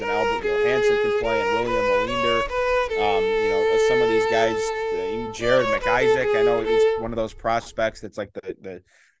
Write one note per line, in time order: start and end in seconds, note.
0.00 0.41 A#4
0.42 1.23 G#4
1.23 1.65 A#4
1.66 2.07 B4
2.07 2.48 C#5
2.49 2.89 B4
2.89 5.37 A4
5.40 5.59 D5
5.59 5.80 C#5
5.80 5.99 B4
5.99 6.20 A4
6.22 6.63 G#4
6.64 7.05 A4